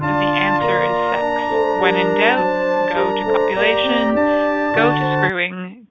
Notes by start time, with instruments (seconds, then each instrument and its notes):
0.00 tuba D4, trombone F4, horn D5, trumpet A5
0.60 tuba A#3, trumpet A#5
1.19 trombone D4
1.50 tuba A3, horn C5
1.78 tuba G3, horn A#4
2.35 tuba F#3, horn C5, trumpet A5
2.94 tuba G3, horn A#4, trumpet A#5
3.24 tuba A3, horn C5
3.53 tuba A#3, trombone G4, horn D5
3.83 tuba C4
4.13 tuba D4, trumpet A5
4.73 tuba D3, trombone F#4
4.99 horn C5